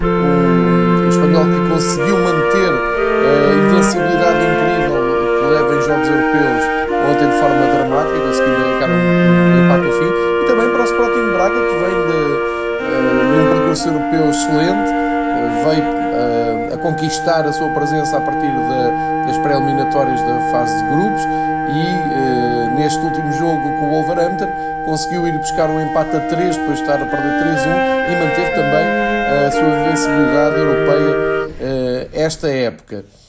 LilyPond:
<<
  \new Staff \with { instrumentName = "flute" } { \time 4/4 \tempo 4 = 61 c''2 d''4 dis''4 | f''4 d''4 g''4 f''4 | dis''2 d''2~ | d''4 dis''4 f''2~ |
f''4 g''2.~ | g''1~ | g''2~ g''8 f''8 g''4~ | g''4 f''4. dis''4. | }
  \new Staff \with { instrumentName = "clarinet" } { \time 4/4 a'2 ais'2 | c''4 ais'2.~ | ais'8 c''4. ais'2~ | ais'4. a'8 ais'2~ |
ais'1~ | ais'1~ | ais'1 | c''2 ais'2 | }
  \new Staff \with { instrumentName = "clarinet" } { \time 4/4 f'2. g'4 | f'2 dis'4 f'4 | g'4 f'2.~ | f'4 dis'4 d'2~ |
d'4 dis'2.~ | dis'1~ | dis'1~ | dis'2 d'4 g'4 | }
  \new Staff \with { instrumentName = "cello" } { \time 4/4 f2 ais4 a8 g8 | a4 ais4 dis'4 d'4 | c'4 f4 ais2~ | ais4 c'4 ais2~ |
ais4 dis2.~ | dis1~ | dis2 dis'4. d'8 | c'8 ais8 gis4 ais4 dis4 | }
>>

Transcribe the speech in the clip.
o, o espanhol que conseguiu manter a invencibilidade incrível que leva em jogos europeus ontem de forma dramática, conseguindo arrancar um, um empate no fim, e também para o Sporting Braga, que vem de, uh, num percurso europeu excelente, uh, veio uh, a conquistar a sua presença a partir da, das pré-eliminatórias da fase de grupos, e eh, neste último jogo com o Wolverhampton conseguiu ir buscar um empate a 3 depois de estar a perder 3-1 e manteve também a sua invencibilidade europeia eh, esta época.